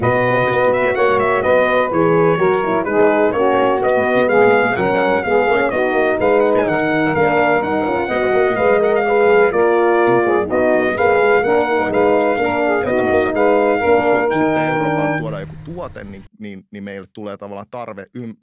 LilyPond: <<
  \new Staff \with { instrumentName = "trumpet" } { \time 4/4 \tempo 4 = 126 dis''4. e''8 fis''8 e''8 dis''4 | cis''2 b'4 cis''4 | dis''4 f''4 fis''4 f''4 | dis''4 f''8 fis''16 gis''16 fis''4 f''4 |
fis''2 f''8 fis''16 f''4~ f''16 | d''2 dis''4 f''4 | fis''4 f''2 dis''4 | f''2 g''2 | }
  \new Staff \with { instrumentName = "saxophone" } { \time 4/4 b'2 cis''4 b'4~ | b'4 ais'4 gis'4 fis'4~ | fis'4 gis'4 ais'4 gis'4 | fis'4 b'4 ais'2~ |
ais'4 dis''2 b'4 | ais'4. gis'8 fis'4 b'4 | ais'4 b'4 ais'8 gis'8 fis'4 | b'4 ais'2. | }
  \new Staff \with { instrumentName = "horn" } { \time 4/4 fis'1 | gis'4 fis'8 e'8 dis'4 cis'4 | b2 cis'4 b8 cis'8 | dis'2. d'4 |
dis'8 f'8 fis'4 b'8 ais'8 gis'4 | f'2 dis'4 gis'4 | d'8 dis'4. d'4 dis'4~ | dis'4 d'4 dis'4 d'4 | }
  \new Staff \with { instrumentName = "tuba" } { \time 4/4 b,4 b4 ais4 b4 | e4 fis4 gis4 ais4 | b4 gis4 fis4 gis8 ais8 | b8 ais8 gis4 dis4 ais4 |
dis'8 cis'8 b8 ais8 gis2 | ais2 b4 ais8 gis8 | ais4 gis4 ais4 b8 ais8 | gis4 ais4 dis2 | }
>>